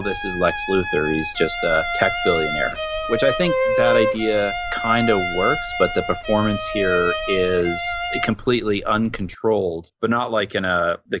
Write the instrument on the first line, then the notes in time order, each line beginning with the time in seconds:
violin
0.00 G#5
1.34 F5
2.75 D#5
3.44 C5
4.18 F5
6.23 D#5
7.64 F5